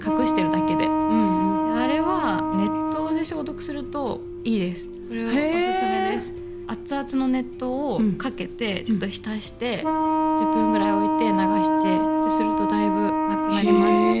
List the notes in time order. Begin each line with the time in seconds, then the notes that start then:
0.00 D#4
3.24 F4
9.78 D#4
13.61 F4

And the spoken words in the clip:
隠してるだけで。うんうん。であれは熱湯で消毒するといいです。これはおすすめです。熱々の熱湯をかけて、ちょっと浸して、10分ぐらい置いて流してでするとだいぶなくなります。